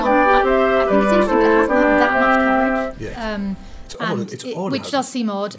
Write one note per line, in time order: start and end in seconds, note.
0.00 0.41 B3
0.00 0.25 D4
0.00 0.45 D5
0.00 0.46 G5
0.25 1.08 G4
0.42 0.84 C4
0.42 0.86 C5
0.42 0.88 E5
0.86 1.28 G3
0.86 1.25 B4
0.86 1.27 D5
1.08 1.27 F4
1.25 1.66 A3
1.25 1.69 E4
1.25 1.67 A4
1.25 1.68 C5
1.66 2.08 B3
1.66 2.07 D4
1.66 2.92 G4
1.66 2.09 D5
2.07 2.90 C4
2.07 2.94 C4
2.07 2.95 E5